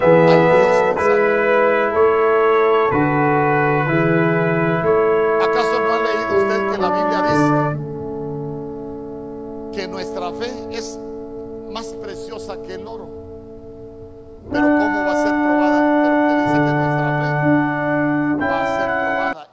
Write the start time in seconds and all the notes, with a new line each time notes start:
0.00 E3 B3 G#4 E5
0.49 F#3 A4
0.96 G#3 E4 B4
1.91 A3 A4 C#5
2.91 D3 F#4 B4
3.86 E3 E4 G#4
4.81 A3 A4 C#5
6.29 G3
6.77 F#3 D4 D5
7.28 D3
7.71 A3 C#4 E5
14.51 D4 F#5
16.46 D3
17.42 D4
18.40 C#4 E4 G5
18.87 F#5